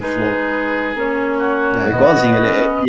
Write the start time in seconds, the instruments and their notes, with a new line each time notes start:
0.00 bassoon G#3, clarinet D#4, oboe G#4, flute B4
0.95 bassoon A#3, clarinet C#4, flute C#5
1.38 oboe F#4
1.90 bassoon B3, clarinet B3, flute D#5
2.39 clarinet C#4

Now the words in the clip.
Flow. É, Foi igualzinho. Ele, e